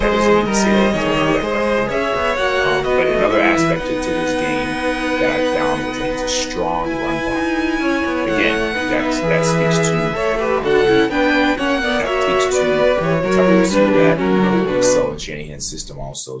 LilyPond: <<
  \new Staff \with { instrumentName = "violin" } { \time 4/4 \tempo 4 = 127 dis''1 | e''4 fis''4 dis''4 e''4 | fis''1~ | fis''2~ fis''8 gis''4.~ |
gis''4. fis''4. e''4~ | e''2~ e''8 fis''4 g''8~ | g''8 fis''4 e''4 d''4 cis''8~ | cis''4 b'4 ais'4 b'4 | }
  \new Staff \with { instrumentName = "violin" } { \time 4/4 c''4 ais'8 c''8 cis''4 c''4 | cis''2 b'2~ | b'1~ | b'1~ |
b'8 cis''2 b'4.~ | b'4. cis''8 b'8 a'4 b'8~ | b'8 cis''8 d''8 cis''4 b'4. | ais'4 b'8 g'8 fis'2 | }
  \new Staff \with { instrumentName = "viola" } { \time 4/4 gis'4 ais'4 gis'8 g'8 gis'4~ | gis'4 fis'2 e'4 | dis'1~ | dis'2~ dis'8 e'4.~ |
e'2~ e'8 dis'4 gis'8~ | gis'4. a'8 g'8 fis'8 e'8 d'8~ | d'8 cis'8 b8 fis'2 g'8 | fis'8 e'8 d'4 cis'8 d'16 e'16 d'4 | }
  \new Staff \with { instrumentName = "cello" } { \time 4/4 gis4 g4 dis4 gis4 | cis'8 b8 ais4 b8 a8 gis8 e8 | b1~ | b2~ b8 e'4 dis'8~ |
dis'8 cis'8 b8 a4 b4 e8~ | e4. a4 d'8 cis'8 b8~ | b8 ais2 b4 e8 | fis4 g8 e8 fis4 b,4 | }
>>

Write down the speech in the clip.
That doesn't mean to say that he's going to be like that forever. Um, but another aspect to, to his game that I found was that he's a strong run blocker again, that's that speaks to um, that speaks to the type of receiver that you know will excel in Shanahan's system also.